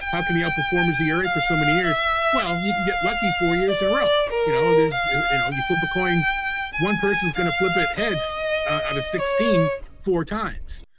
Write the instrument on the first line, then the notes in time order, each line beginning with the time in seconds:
violin
0.00 G5
1.23 F5
1.83 E5
2.46 F5
3.68 D5
4.30 A#4
4.91 F5
5.51 G5
6.72 G#5
7.34 F5
7.96 D#5
9.18 C#5